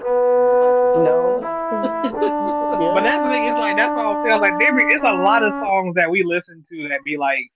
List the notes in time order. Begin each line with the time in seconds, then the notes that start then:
0.00 B3
1.41 E4
2.15 D4
4.97 C#4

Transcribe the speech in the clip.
Nobody's supposed No. to know. yeah. But that's the thing. It's like that's what I was saying. Like there, be, it's a lot of songs that we listen to that be like